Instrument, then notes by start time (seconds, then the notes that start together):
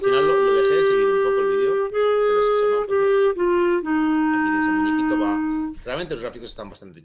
clarinet
0.00 G4
1.90 G#4
2.87 G4
3.35 F4
3.82 D#4